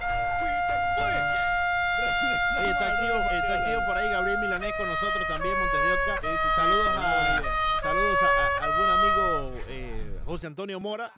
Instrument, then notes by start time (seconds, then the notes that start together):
oboe
0.00 F5
4.60 D#5
5.39 C#5
6.23 D#5
7.00 F5
7.42 D#5
7.81 C#5
8.61 D#5